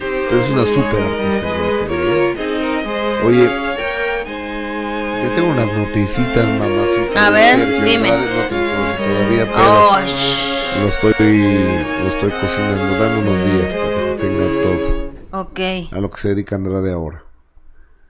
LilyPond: <<
  \new Staff \with { instrumentName = "violin" } { \time 4/4 \tempo 4 = 127 c''4. cis''8 dis''2 | cis''4 dis''2 f''4 | g''4 gis''2.~ | gis''4 f''4 cis''4 dis''4 |
f''4 fis''4 f''4 dis''4~ | dis''4 f''2 fis''4 | gis''2 fis''4 f''4 | dis''2 cis''2 | }
  \new Staff \with { instrumentName = "violin" } { \time 4/4 g'4 gis'4 ais'4 b'4 | ais'4 gis'8 ais'8 c''4 cis''4~ | cis''4 c''2.~ | c''2 ais'4. gis'8~ |
gis'4 ais'8 c''8 cis''2 | c''4 cis''2. | c''4 cis''4 dis''4 cis''4~ | cis''4 c''4 gis'2 | }
  \new Staff \with { instrumentName = "viola" } { \time 4/4 dis'2. gis'4 | f'4 dis'4 gis'2 | ais'4 dis'2.~ | dis'4 c'4 f'4 dis'4 |
cis'4. dis'8 f'8 cis'8 ais'4 | gis'2. ais'4 | dis'2 gis'2 | ais'4 gis'8 fis'8 e'2 | }
  \new Staff \with { instrumentName = "cello" } { \time 4/4 c'8 ais8 gis4. g8 gis4 | ais4 c'4 gis4 cis'4 | ais4 gis2.~ | gis4 a4 ais4 c'4 |
cis'4 ais4 gis4 g4 | gis4 cis4 cis'8 c'8 ais4 | gis4 ais4 c'4 cis'4 | fis4 gis4 cis2 | }
>>